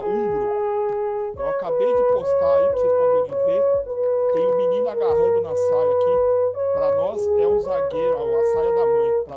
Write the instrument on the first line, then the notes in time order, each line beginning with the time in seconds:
horn
0.00 G#4
1.36 C#5
1.66 B4
2.21 C#5
2.73 B4
3.29 C#5
3.86 B4
4.93 A#4
5.45 B4
6.54 C#5
7.11 G#4
7.63 C#5
7.91 B4
8.17 A#4